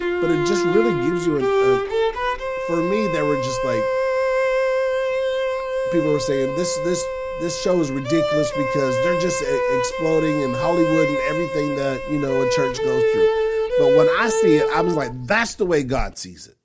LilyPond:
\new Staff \with { instrumentName = "violin" } { \time 4/4 \tempo 4 = 127 f'2. g'4 | a'8 b'8 c''2.~ | c''1~ | c''1~ |
c''4 d''4 c''2 | b'4 c''2.~ | c''2 b'4 a'4~ | a'4 b'4 a'2 | }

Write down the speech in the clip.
But it just really gives you an, an for me, they were just like people were saying this this this show is ridiculous because they're just exploding in Hollywood and everything that you know a church goes through. But when I see it, I was like, that's the way God sees it.